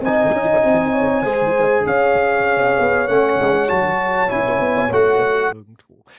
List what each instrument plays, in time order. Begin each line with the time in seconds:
0.00 tuba C4, trombone D#4, horn D#5, trumpet G#5
0.32 tuba C#4
0.64 tuba C4
0.92 horn C#5
1.22 tuba G#3, trombone G#4, horn C5
1.86 tuba C#4, horn C#5, trumpet F5
2.78 tuba B3
3.07 tuba A3, trombone C#4, trumpet F#5
3.39 tuba G#3
3.67 tuba F#3, trombone F#4, trumpet A5
4.28 tuba C#4, trombone E4, trumpet G#5
4.59 tuba B3
4.91 tuba A3, trombone F#4, trumpet F#5